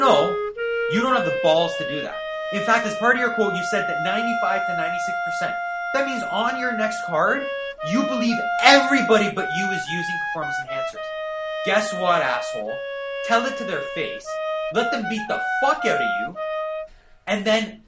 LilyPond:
\new Staff \with { instrumentName = "clarinet" } { \time 4/4 \tempo 4 = 114 gis'4 ais'4 c''4 cis''4 | dis''2 f''2~ | f''1~ | f''4.~ f''16 cis''4 dis''4 f''16~ |
f''4.~ f''16 fis''4 gis''4 fis''16~ | fis''16 e''8 dis''2.~ dis''16 | cis''2. dis''4 | f''8 fis''16 gis''16 fis''4 f''4 dis''4 | }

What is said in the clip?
no. You don't have the balls to do that. In fact, as part of your quote, you said that 95 to 96%. That means on your next card, you believe everybody but you is using performance enhancers. Guess what, asshole? Tell it to their face. Let them beat the fuck out of you. And then